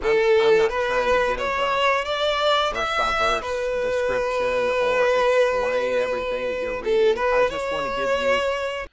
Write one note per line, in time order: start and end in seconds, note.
0.02 0.68 A4
0.68 1.37 B4
1.38 2.05 C#5
2.05 2.73 D5
2.74 3.41 E5
3.41 6.82 B4
6.84 7.16 A4
7.16 7.50 B4
7.50 8.86 C#5